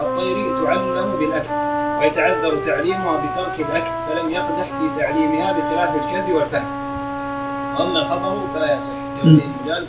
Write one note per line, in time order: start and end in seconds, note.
0.01 1.46 C4
1.46 2.15 D4
2.15 2.49 A4
2.49 2.86 G4
2.88 3.59 F#4
3.59 4.31 E4
4.32 4.68 D4
4.68 5.04 C#4
5.08 6.50 D4
6.50 9.76 C#4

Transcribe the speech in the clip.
الطير تعلم بالأكل ويتعذر تعليمها بترك الأكل فلم يقدح في تعليمها بخلاف الكلب والفهد. وأما الخبر فلا يصح. يومئذ مجالد